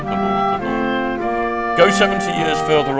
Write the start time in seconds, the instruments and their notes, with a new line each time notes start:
0.00 double bass G3, clarinet A#3, flute G4
0.06 oboe E5
0.57 double bass A3, clarinet C4, flute F4, oboe C5
1.19 clarinet A#3, double bass A#3, oboe D5
1.77 double bass G3, flute G4
2.36 double bass D#3, oboe D#5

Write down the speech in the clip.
the law of the Lord. Go 70 years further